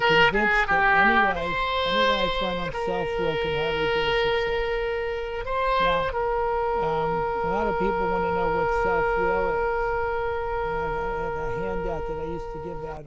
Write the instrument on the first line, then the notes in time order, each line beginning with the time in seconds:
oboe
0.00 A#4
0.33 G#4
0.67 G4
1.35 C5
2.73 A#4
5.45 C5
6.12 A#4